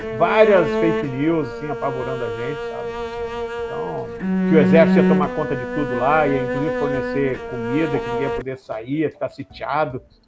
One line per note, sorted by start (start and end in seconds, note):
0.00 1.04 A3
1.04 4.20 A#3
4.21 5.23 F#3
5.23 7.33 B3
7.35 8.41 A#3